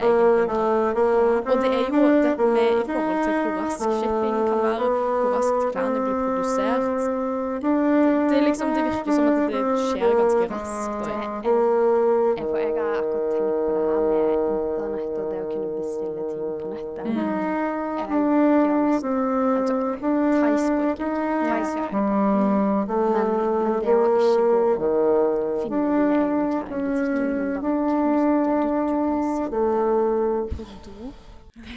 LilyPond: \new Staff \with { instrumentName = "bassoon" } { \time 4/4 \tempo 4 = 63 ais8 a8 ais8 c'8 d'8 ais8 dis'4 | a4 b4 c'2 | d'4 dis'8 d'8 c'8 ais8 gis4 | ais4 dis2.~ |
dis2 dis'4 d'4 | c'4 d'4 dis'4 g4 | a4 ais4 dis4 d'4 | cis'4 d'2 a4 | }